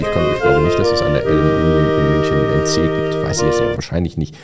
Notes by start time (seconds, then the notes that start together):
0.00 G#3 G#4 C5 D#5
0.16 F#4
0.39 A3 F4 F5
0.62 D#5
0.80 A#3 A#4 D5
1.22 D#3 G4 D#5
3.34 A#3 F4 D5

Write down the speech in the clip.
Ich, kann, ich glaube nicht, dass es an der LMU in München ein NC gibt. Weiß ich jetzt nicht, aber wahrscheinlich nicht.